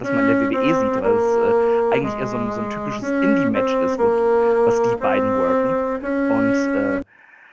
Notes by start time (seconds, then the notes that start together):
0.03 C#4
0.52 C4
1.03 A#3
2.02 G#3
3.01 C#4
3.53 C4
3.97 A#3
5.00 C4
6.02 C#4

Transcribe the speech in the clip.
das mal in der WWE sieht, weil es äh, eigentlich eher so ein, so ein typisches Indie-Match ist, wo, was die beiden worken. Und äh,